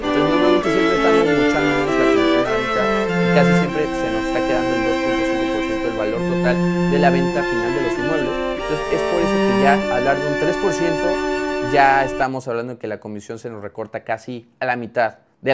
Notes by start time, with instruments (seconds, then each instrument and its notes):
0.00 cello B3, violin D4 D5, viola G4
0.31 viola F4
0.63 cello C#4, viola E4, violin A4 E5
0.93 cello A3, viola C#4
1.23 viola D4, cello D4, violin F5
1.55 cello B3, violin G4
1.85 cello C4, viola E4, violin E5
2.16 cello B3, violin D5
2.45 cello A3, viola A4, violin C5 E5
2.78 cello G3
3.07 cello F3, violin F5
3.68 cello C4, viola E4, violin G5
6.14 cello F3, viola F4, violin A5
7.35 cello F4
7.66 cello E4
7.96 cello D4, violin D5
8.26 cello C4
8.57 cello A#3, viola G4, violin A#5
8.85 cello A3
9.21 cello G3
9.79 cello D4, viola F#4, violin A5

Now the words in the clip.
Entonces, normalmente siempre estamos mochándonos la comisión a la mitad y casi siempre se nos está quedando el 2.5% del valor total de la venta final de los inmuebles. Entonces, es por eso que ya hablar de un 3%, ya estamos hablando de que la comisión se nos recorta casi a la mitad, de